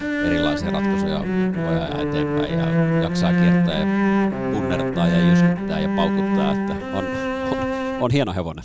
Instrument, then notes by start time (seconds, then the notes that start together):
cello
0.00 D4
0.60 G3
1.23 F#3
1.55 E3
1.86 D3
2.48 E3
3.08 F3
3.74 G3
4.31 C3
4.94 F3
5.56 G3
6.80 C4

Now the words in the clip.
erilaisia ratkaisuja, voi ajaa eteenpäin ja jaksaa kiertää ja punnertaa ja jyskyttää ja paukuttaa, että on, on, on hieno hevonen.